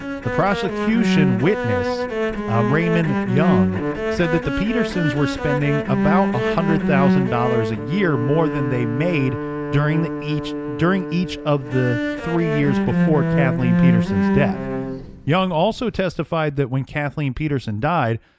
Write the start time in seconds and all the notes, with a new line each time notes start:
0.00 C#4
0.23 B3
0.47 A#3
0.69 G#3
0.93 F#3
1.41 B3
2.09 A3
2.35 G#3
2.80 A3
3.06 G3
3.26 F#3
3.79 D3
3.95 A3
4.20 B3
4.43 C#4
4.67 A3
4.93 D4
5.17 C#4
5.38 B3
5.61 A3
5.86 G3
6.33 A3
6.56 G3
6.81 F#3
7.26 A3
7.76 D3
11.71 D4
12.19 A#3
12.39 A3
12.65 G3
12.89 F3
13.11 E3
13.60 F3
14.05 G3
14.52 C3